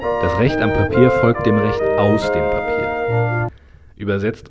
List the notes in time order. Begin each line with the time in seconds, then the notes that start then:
0.00 A#3 F4 D5 A#5
0.45 D#4 A#4 G5
0.87 A3 C4 C5
0.93 F5
1.33 A#3 F4 A#4 D5
1.53 G#3
1.77 G3 D#4 D#5
2.20 G#3 C5 F5
2.64 A#3 A#4
3.07 A#2 D4
3.30 F4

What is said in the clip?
das Recht am Papier folgt dem Recht aus dem Papier. Übersetzt